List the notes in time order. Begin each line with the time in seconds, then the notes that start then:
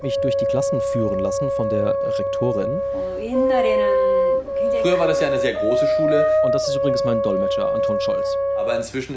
0.00 C#5
3.31 C5
4.44 C#5
5.54 D#5
6.64 C#5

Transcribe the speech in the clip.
mich durch die Klassen führen lassen von der Rektorin. Früher war das ja eine sehr große Schule. Und das ist übrigens mein Dolmetscher, Anton Scholz. Aber inzwischen